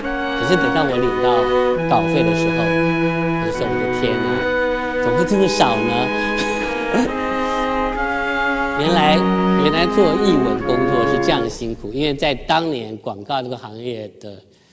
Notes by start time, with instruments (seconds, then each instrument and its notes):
0.00 cello A#3, viola C#4, flute C#5, oboe F#5
0.91 cello B3, viola F#4, flute B4, oboe D#5
1.75 cello E3, viola E4, oboe G#5
3.53 cello B2, viola D#4, oboe F#5
4.42 cello B3
5.28 cello G#3, oboe G#5
6.63 cello A#3
7.05 cello C4, flute G#4, oboe D#5
7.94 viola C#4, cello C#4, oboe F5
8.83 cello F#3, flute A#4, oboe D#5
9.69 cello G#3, viola C4, flute G#4
10.14 flute F#4
10.59 cello C#3, viola G#3, flute F4, oboe C#5